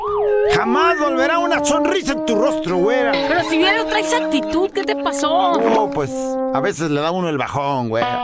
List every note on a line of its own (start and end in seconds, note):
0.00 0.63 G#4
0.63 0.96 F#4
1.01 1.31 E4
1.31 1.99 D4
2.00 2.66 D#4
2.66 3.33 C#4
3.36 4.72 D#4
4.73 6.04 C#4
6.04 6.72 C4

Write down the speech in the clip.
jamás volverá una sonrisa en tu rostro, güera. Pero si bien traes actitud, ¿qué te pasó? Oh, pues a veces le da uno el bajón, güera.